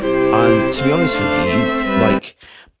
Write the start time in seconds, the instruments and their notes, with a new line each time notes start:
0.00 cello C3, viola E4, violin G4 C5
0.74 cello A3, viola C4, violin C5 F5
1.12 viola D4
1.46 viola C4, violin E5
1.85 cello G3, violin B4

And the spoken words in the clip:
And to be honest with you, like